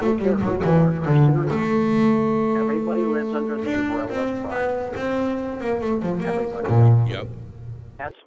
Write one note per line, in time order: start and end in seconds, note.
0.00 0.18 A3
0.18 0.40 G3
0.40 0.62 F#3
0.63 1.05 E3
1.05 1.48 D3
1.50 3.65 A3
3.65 4.08 D4
4.09 4.50 C4
4.50 4.93 B3
4.96 5.60 C4
5.60 5.80 A#3
5.80 6.02 A3
6.02 6.20 F3
6.20 6.63 A#3
6.67 7.10 A#2